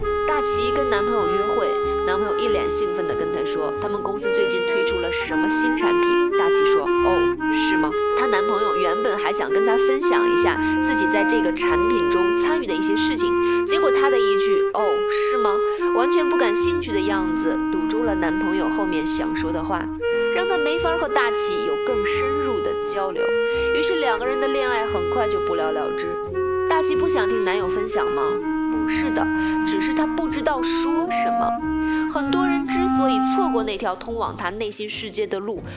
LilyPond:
\new Staff \with { instrumentName = "clarinet" } { \time 4/4 \tempo 4 = 57 gis'1 | ais'4 dis'8 f'8 g'8 f'8 dis'8 gis'8~ | gis'4 g'8 f'8 dis'4 f'4 | dis'8 f'8 g'4 gis'4 f'4 |
dis'2. ais'4 | gis'2 ais'4 gis'4~ | gis'4 fis'4. gis'8 dis'4~ | dis'4 e'8 ais8 dis'8 cis'8 c'4 | }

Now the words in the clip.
大齐跟男朋友约会，男朋友一脸兴奋地跟她说，他们公司最近推出了什么新产品。大齐说：“哦，是吗？”她男朋友原本还想跟她分享一下自己在这个产品中参与的一些事情，结果她的一句“哦，是吗”，完全不感兴趣的样子，堵住了男朋友后面想说的话，让他没法和大齐有更深入的交流。于是两个人的恋爱很快就不了了之。大齐不想听男友分享吗？不是的，只是他不知道说什么。很多人之所以错过那条通往他内心世界的路，